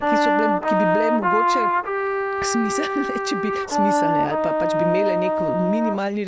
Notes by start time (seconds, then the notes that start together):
0.00 D4
0.62 D#4
1.22 F4
1.85 G4
3.69 D4
4.29 D#4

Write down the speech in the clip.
ki, so bile, ki bi bile mogoče smiselne, če bi smiselne, ali pa pač bi imele nek minimalni